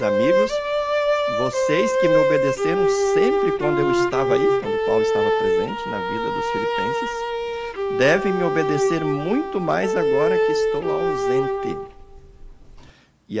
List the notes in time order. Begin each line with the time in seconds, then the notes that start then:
0.00 C5
0.49 D5
1.53 C5
2.56 G4
3.60 F4
4.11 G4
4.64 A4
5.67 A#4
7.74 G4
9.80 A4
10.82 G4